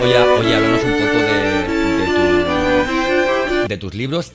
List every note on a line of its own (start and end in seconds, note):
0.00 0.40 B3
0.00 0.41 F#4
0.00 0.42 B4
0.00 0.41 D5
0.40 0.81 C#4
0.40 0.82 E4
0.40 2.05 A4
0.40 0.82 E5
0.82 1.64 D4
0.82 1.43 F#5
1.44 1.64 G5
1.65 2.06 C#4
1.65 2.04 E4
1.65 2.47 A5
2.04 2.46 D4
2.04 2.45 F4
2.04 2.66 D5
2.45 2.85 B3
2.45 2.86 D4
2.45 3.67 G5
2.68 2.87 B4
2.85 3.06 C4
2.85 3.06 E4
2.85 3.47 C5
3.06 3.27 D4
3.06 3.26 F4
3.26 3.47 E4
3.26 3.47 G4
3.47 3.67 D4
3.47 3.67 F4
3.47 3.67 D5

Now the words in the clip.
Oye, oye, háblanos un poco de, de tus de tus libros.